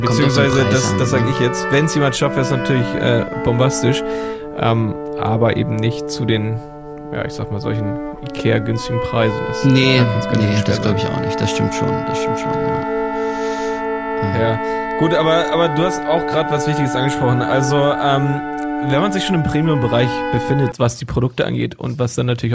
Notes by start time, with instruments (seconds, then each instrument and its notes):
0.00 bassoon B3, clarinet F#4, oboe B4, flute D5
1.09 bassoon F#3, oboe A4
2.18 bassoon G3, clarinet E4, oboe B4, flute E5
2.73 clarinet D4
3.28 bassoon A3, clarinet C#4, oboe A4
4.35 bassoon D3, clarinet D4, flute F#5
7.60 bassoon D4
8.21 bassoon C#4
8.72 bassoon B3, oboe B4
9.27 bassoon A3
9.82 bassoon G3, flute E5
10.90 bassoon A3, clarinet C#4, oboe A4
15.26 bassoon D3, clarinet D4, flute F#5
18.55 bassoon D4
19.62 bassoon B3, oboe B4, flute G#5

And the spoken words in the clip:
Beziehungsweise, das, an, das sage ne? ich jetzt, wenn es jemand schafft, wäre es natürlich äh, bombastisch. Ähm, aber eben nicht zu den, ja, ich sag mal, solchen Ikea-günstigen Preisen. Das Nee, nee, das glaube ich auch nicht. Das stimmt schon, das stimmt schon, ja. Ja, gut, aber aber du hast auch gerade was Wichtiges angesprochen. Also ähm, wenn man sich schon im Premium-Bereich befindet, was die Produkte angeht und was dann natürlich